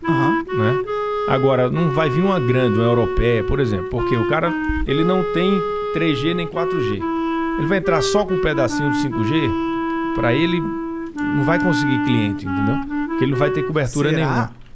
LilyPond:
\new Staff \with { instrumentName = "clarinet" } { \time 4/4 \tempo 4 = 140 e'4 fis'4 gis'2 | fis'1~ | fis'4~ fis'16 f'4 dis'4 gis'8.~ | gis'2.~ gis'16 fis'8.~ |
fis'16 e'2 g'4 fis'8 e'16~ | e'16 d'4 e'2~ e'8.~ | e'2 d'2~ | d'4 cis'4 d'8 e'8 fis'4 | }